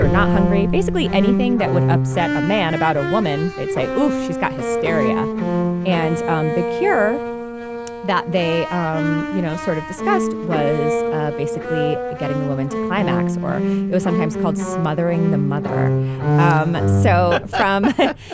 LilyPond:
\new Staff \with { instrumentName = "double bass" } { \time 4/4 \tempo 4 = 111 f2 g4 c4 | d'4 e'8 f'8 g'4 c'4~ | c'8 ais8 a4 f4 ais4~ | ais2.~ ais8 dis'8~ |
dis'8 d'4 dis'4 a4 ais8~ | ais4. b4 c'4 a8 | f4 g4 a8 g8 fis4 | g4 c4 d4 g,4 | }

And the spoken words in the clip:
or not hungry, basically anything that would upset a man about a woman, they'd say, oof, she's got hysteria. And um, the cure that they, um, you know, sort of discussed was uh, basically getting the woman to climax, or it was sometimes called smothering the mother. Um, so from